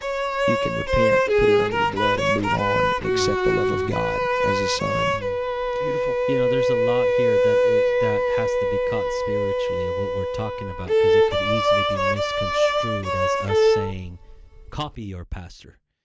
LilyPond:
\new Staff \with { instrumentName = "violin" } { \time 4/4 \tempo 4 = 138 cis''2 c''4 gis'4 | ais'8 b'8 cis''8 ais'8 b'4 fis'4~ | fis'4 b'2 cis''4 | b'1~ |
b'1~ | b'1~ | b'4 a'4 d''4. cis''8 | d''2 cis''4 a'4 | }